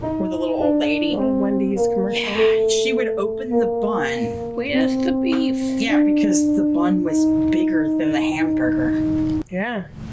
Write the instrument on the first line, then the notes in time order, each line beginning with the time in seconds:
tuba
0.02 D#4
0.60 D4
1.18 C4
1.76 A#3
2.34 A3
3.50 A#3
4.72 C4
5.88 D4
7.05 D#4